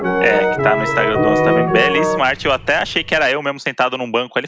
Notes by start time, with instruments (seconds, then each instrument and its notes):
0.00 tuba F#3, trombone C#4, horn A#4, trumpet F#5
0.32 trombone D#4
0.55 tuba C#3, trombone E4, horn G#4, trumpet E5
0.85 horn A#4
1.12 tuba D#3, trombone F#4, horn B4, trumpet D#5
1.42 tuba E3
1.67 tuba F#3, horn A#4, trumpet C#5
1.94 trombone D#4